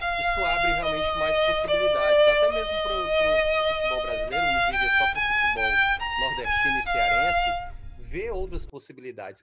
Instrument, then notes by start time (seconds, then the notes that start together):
violin
0.00 F5
0.82 D#5
1.67 D5
2.51 D#5
4.31 F5
4.72 G5
5.15 G#5
5.56 G5
5.99 A#5
6.44 G#5
6.85 F5